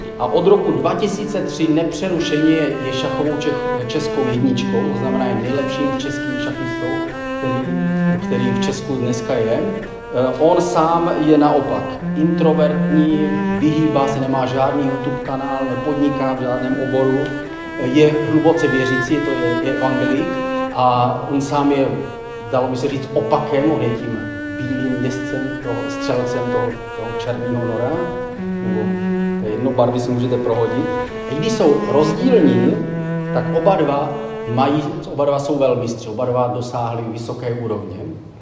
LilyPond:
\new Staff \with { instrumentName = "cello" } { \time 4/4 \tempo 4 = 55 a4 d4 d'8 c'8 b8 a8 | g4 c'8 d'8 e'8 c'8 f8 g8 | a4 ais4 c'4 f4 | g8 a8 b4 c'4 d'4 |
e'4 f'8 e'8 d'8 c'8 ais4~ | ais4 a4 d'4. cis'8 | b8 ais8 b4 fis4 b,4 | b8 a8 gis8 fis8 e4 a4 | }